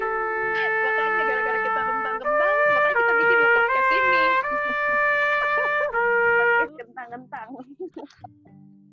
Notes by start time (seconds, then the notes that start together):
0.00 A4
2.24 D5
2.94 A#4
3.68 C5
4.42 D5
5.93 A#4